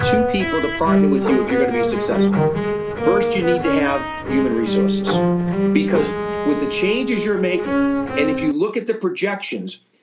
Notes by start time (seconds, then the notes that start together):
0.00 B3
0.40 E4
0.83 G3
1.28 G#3
1.50 B3
1.70 A#3
1.90 G#3
2.13 G3
2.36 D#3
2.54 G#3
2.97 A#3
3.40 B3
3.63 C#4
3.83 D#4
4.28 G#3
4.66 G3
5.11 F3
5.51 G3
5.96 G#3
7.65 C#4
8.09 C4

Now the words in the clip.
two people to partner with you if you're going to be successful. First, you need to have human resources because with the changes you're making, and if you look at the projections,